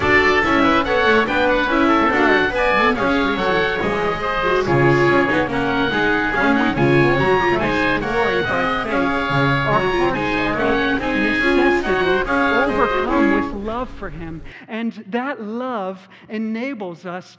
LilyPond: <<
  \new Staff \with { instrumentName = "oboe" } { \time 4/4 \tempo 4 = 142 d''4 e''4 fis''4 g''8 fis''8 | e''4 fis''4 gis''4 f''4 | fis''4 dis''2 cis''4~ | cis''4 fis''2 f''8 fis''8 |
gis''4 ais''4 gis''4 fis''4~ | fis''4 f''2 ais''4 | gis''4 fis''4 gis''2 | fis''4 f''4 dis''4 cis''4 | }
  \new Staff \with { instrumentName = "oboe" } { \time 4/4 a'4. b'8 cis''4 b'4~ | b'8 a'4. d''4 cis''4~ | cis''2 c''4 gis'4~ | gis'4 ais'4 gis'2 |
cis''2 c''4 cis''4 | dis''4 cis''2. | c''4 cis''4 gis'2 | cis''8 c''8 cis''4 c''4 gis'4 | }
  \new Staff \with { instrumentName = "viola" } { \time 4/4 fis'4 e'4 a'4 d'4 | e'4 fis'4 b'8 a'8 gis'4 | a'4 gis'4. fis'8 f'4~ | f'8 dis'8 cis'4 dis'4 cis'8 dis'8 |
f'4 fis'8 f'8 dis'4 ais'4 | gis'2. fis'8 f'8 | dis'4 cis'4 dis'4 f'4 | fis'4 gis'4. fis'8 e'4 | }
  \new Staff \with { instrumentName = "double bass" } { \time 4/4 d'4 cis'4 b8 a8 b4 | cis'4 d'4 b4 cis'4 | fis4 gis2 cis4 | cis'8 b8 ais4 gis4 cis'4 |
cis4 fis4 gis4 ais4 | c'4 cis'4 cis4 fis4 | gis4 ais4 c'4 cis'4 | dis'4 cis'4 gis4 cis'4 | }
>>